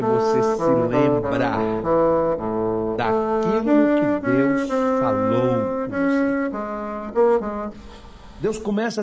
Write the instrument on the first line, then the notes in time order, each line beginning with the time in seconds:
bassoon
0.00 A3
0.57 E3
0.91 D3
1.22 C#3
1.52 A2
1.82 E3
2.37 A2
3.02 A3
3.64 D4
4.21 C#4
4.68 C4
5.90 C#4
6.52 G#3
7.14 A#3
7.40 G#3